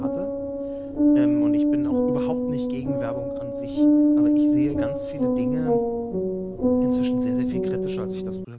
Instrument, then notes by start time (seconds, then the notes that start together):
tuba
0.00 C#4
0.96 D4
1.90 B3
2.85 C#4
3.75 D4
4.74 C#4
5.18 B3
5.65 A#3
6.11 F#3
6.61 B3
7.52 F#3